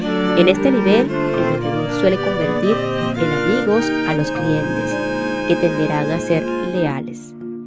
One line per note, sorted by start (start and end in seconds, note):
0.00 0.54 F#3
0.00 0.78 D4
0.00 0.56 A4
0.00 0.53 D5
0.55 1.06 G3
0.55 1.05 G4
0.55 1.07 A#4
0.81 1.07 D#4
1.05 1.55 A3
1.05 1.32 D4
1.05 1.83 F4
1.05 1.60 C5
1.32 1.58 C4
1.55 2.07 A#3
1.55 1.84 A#3
1.61 2.62 D5
1.84 2.11 D4
1.84 2.11 A#4
2.11 2.63 B3
2.11 2.38 G4
2.11 2.89 D5
2.38 2.61 G#4
2.61 3.16 C4
2.61 3.13 G4
2.61 3.14 D#5
2.91 3.16 C5
3.14 3.68 D4
3.14 3.66 F4
3.14 4.20 A#4
3.14 3.66 F5
3.66 6.40 D#4
3.66 4.18 D#4
3.66 4.18 G5
4.18 6.92 G#3
4.18 6.92 C5
4.18 6.92 G#5
6.43 6.69 F4
6.70 6.92 D#4